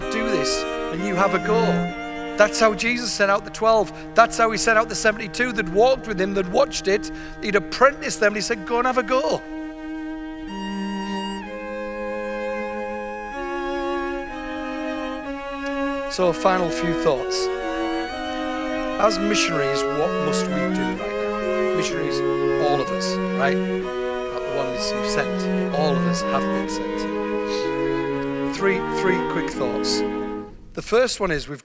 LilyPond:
<<
  \new Staff \with { instrumentName = "violin" } { \time 4/4 \tempo 4 = 63 dis''4 f''2 g''4~ | g''1~ | g''2. ais''4 | gis''1~ |
gis''2 fis''2 | e''4 dis''8 e''16 fis''16 dis''4 cis''4~ | cis''4 dis''2 cis''4 | b'2 ais'4 gis'4 | }
  \new Staff \with { instrumentName = "violin" } { \time 4/4 g'4 c''8 gis'8 ais'2~ | ais'1~ | ais'1 | c''2 cis''4 dis''4 |
cis''4 dis''4 cis''4 dis''4~ | dis''8 cis''4 c''16 ais'16 c''4 gis'4 | ais'4 b'2~ b'8 ais'8~ | ais'8 gis'4. g'4 dis'4 | }
  \new Staff \with { instrumentName = "viola" } { \time 4/4 dis'2 d'4 dis'4~ | dis'1~ | dis'1~ | dis'2 f'4 dis'4 |
cis'4 dis'8 e'8 fis'8 e'8 dis'4 | e'8 gis'8 a'8 dis'8 gis'8 fis'8 f'4 | fis'2 gis'4. dis'8~ | dis'4 e'8 cis'8 ais8 b16 cis'16 b4 | }
  \new Staff \with { instrumentName = "cello" } { \time 4/4 c'8 ais8 gis8 f8 ais4 dis4~ | dis1~ | dis4 dis'2 g4 | gis2 cis'4 c'4 |
cis'4 b4 ais4 c'4 | cis'4 fis4 gis4 cis4 | fis4 b8 ais8 gis8 fis8 f8 g8 | gis4 cis4 dis4 gis,4 | }
>>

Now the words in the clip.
do this, and you have a go. That's how Jesus sent out the 12. That's how he sent out the 72 that walked with him, that watched it. He'd apprenticed them, and he said, Go and have a go. So, a final few thoughts. As missionaries, what must we do right now? Missionaries, all of us, right? Not the ones you've sent, but all of us have been sent. Three, three quick thoughts. The first one is we've